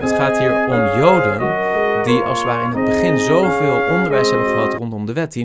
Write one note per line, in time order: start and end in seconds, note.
0.00 0.70 C4
0.00 1.37 G#4
0.00 0.69 D#5
0.00 0.68 G#5
0.69 1.39 C#4
0.69 1.03 C#5
0.69 1.38 F5
1.03 1.37 C5
1.38 1.73 F#3
1.38 2.07 F#4
1.38 2.74 A#4
1.38 2.06 D#5
1.73 2.05 G#3
2.05 2.73 A#3
2.05 2.72 F4
2.05 2.74 C#5
2.72 3.42 C4
2.72 3.40 D#4
2.72 4.44 G#4
2.72 3.42 D#5
3.40 4.08 C#4
3.40 4.10 F5
4.08 4.76 G#3
4.08 4.79 C4
4.08 4.78 D#5
4.44 4.78 F#4